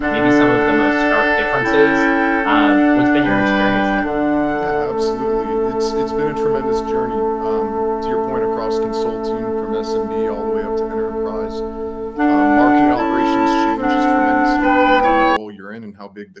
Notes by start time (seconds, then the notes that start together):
0.00 D3 D4 A4 F#5
0.80 D4
1.61 C#4 E4 G5
2.44 D4 F#5
3.23 G3 B4 G5
4.02 D3 A4 F#5
4.85 A3 C#4 E5
12.15 D4 F#5
12.95 C#4 E4 A5
13.76 C4 D4 F#5
14.60 B3 B4 G5
15.03 E4 C#5